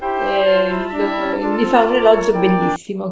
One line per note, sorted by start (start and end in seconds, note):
0.00 0.46 E4
0.00 0.47 G4
0.00 0.88 C5
0.00 0.44 G5
0.44 0.69 F4
0.44 0.93 F4
0.44 2.30 A5
0.69 0.91 E4
0.88 1.15 D4
0.88 1.35 E5
0.95 1.41 E4
1.18 1.40 C#4
1.40 1.60 D4
1.40 2.30 F4
1.40 1.86 A4
1.60 1.83 C4
1.87 2.76 A#3
1.87 2.10 D5
2.10 2.32 C#5
2.30 2.53 E4
2.30 2.76 D5
2.30 2.76 G5
2.57 2.76 D4